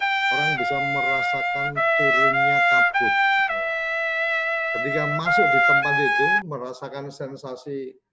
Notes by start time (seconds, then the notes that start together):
0.00 G5
0.57 F5
1.75 E5
2.33 F5
2.93 G5
3.48 E5
5.25 F5
5.82 G#5